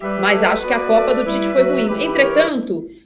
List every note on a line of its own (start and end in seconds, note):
0.00 0.30 G3
0.00 0.59 G4
0.00 2.19 B4
0.00 0.61 E5
0.30 0.61 A3
0.59 0.92 B3
0.59 1.21 F#4
0.65 1.25 D5
0.93 1.24 A3
1.25 1.56 G3
1.25 1.55 E4
1.25 1.88 E5
1.55 1.87 F#3
1.55 1.86 F#4
1.87 2.49 E3
1.87 2.49 G4
1.87 2.18 B4
2.18 2.49 A#4
2.18 2.49 C#5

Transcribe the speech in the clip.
Mas acho que a Copa do Tite foi ruim. Entretanto,